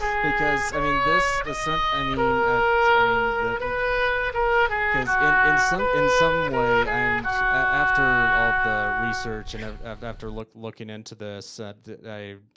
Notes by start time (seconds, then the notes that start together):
0.00 G#4
0.72 C#5
1.45 D#5
2.17 A#4
3.60 B4
4.33 A#4
4.69 G#4
5.06 F#4
5.78 B4
6.52 A#4
6.85 G#4
7.23 F#4